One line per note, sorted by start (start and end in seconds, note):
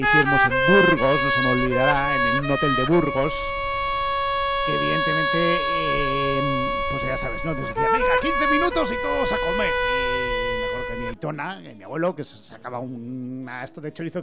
0.02 0.25 G#4
0.25 0.49 G4
0.50 0.96 C5
0.96 1.69 C#5
1.70 1.94 C5
1.94 2.42 C#5
2.42 2.90 D#5
2.91 7.75 C#5
7.75 7.99 A4
7.99 8.21 B4
8.21 8.69 C#5
8.70 11.12 B4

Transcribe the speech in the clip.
hicimos en Burgos, no se me olvidará, en un hotel de Burgos, que evidentemente, eh, pues ya sabes, ¿no? Nos decía, venga, 15 minutos y todos a comer. Y me acuerdo que mi aitona, que mi abuelo, que sacaba un, esto de chorizo